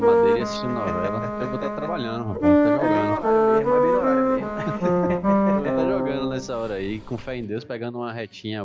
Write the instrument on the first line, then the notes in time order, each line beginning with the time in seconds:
bassoon
0.00 A#3
0.38 G#3
2.40 D4
2.80 D#4
3.22 A3
3.62 B3
4.01 C4
4.40 G#3
4.80 F3
5.22 G3
5.62 C3